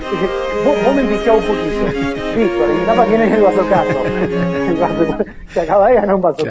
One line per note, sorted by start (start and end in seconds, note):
0.00 0.25 C4
0.00 0.50 G4
0.00 0.72 C5
0.00 1.89 D#5
0.25 0.49 A#3
0.50 0.73 G#3
0.50 0.95 G#4
0.73 0.97 G3
0.73 0.98 A#4
0.95 1.21 G#3
0.95 1.19 C4
0.95 2.38 G#4
1.21 1.43 A#3
1.21 1.43 C#4
1.43 1.66 C4
1.43 1.67 D#4
1.68 1.92 G#3
1.68 1.94 C4
1.92 2.16 C#4
1.92 2.17 C#4
1.92 2.14 F5
2.14 2.38 C4
2.14 2.40 D#4
2.14 2.37 D#5
2.38 2.61 A#3
2.38 2.87 F4
2.38 3.33 A#4
2.38 3.31 C#5
2.66 2.86 G#3
2.86 3.10 F#3
2.86 4.27 D#4
3.11 3.30 D#3
3.30 4.01 G#3
3.30 5.23 G#4
3.30 4.26 C5
4.07 4.29 F#3
4.27 4.53 F3
4.27 5.21 C#4
4.27 4.75 C#5
4.54 4.76 C#3
4.75 5.23 G#2
4.75 5.22 D#5